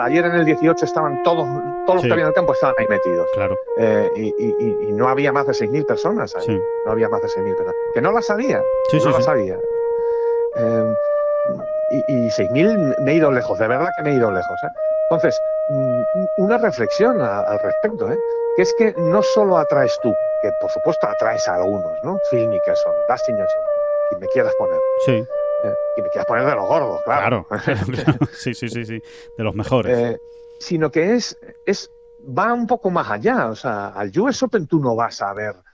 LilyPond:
\new Staff \with { instrumentName = "horn" } { \time 4/4 \tempo 4 = 57 f'2 c''4. ais'8 | gis'2 ais'2 | c''4 ais'4 d''4 dis''4~ | dis''4 f''4 dis''2 |
d''8 dis''8 ais'4 c''8 d''8 dis''4~ | dis''4 d''4 dis''8 d''8 c''4 | d''2 ais'2~ | ais'1 | }